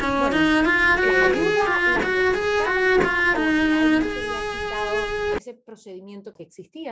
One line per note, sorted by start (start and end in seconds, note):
0.00 0.32 C#4
0.32 0.65 D#4
0.65 0.98 F4
0.98 1.32 F#4
1.33 1.66 G#4
1.66 2.00 F4
2.03 2.34 F#4
2.34 2.66 G#4
2.66 2.99 F#4
3.04 3.36 F4
3.36 4.01 D#4
4.01 5.36 G#4